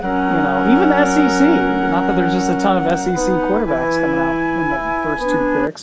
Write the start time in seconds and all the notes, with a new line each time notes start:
0.00 F#3 C#4 A#4 F#5
3.12 B3 D#4 B4
3.63 E3 E4 G#5
4.67 E4
5.18 B3 D4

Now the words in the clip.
you know, even the SEC. Not that there's just a ton of SEC quarterbacks coming out in the first two picks,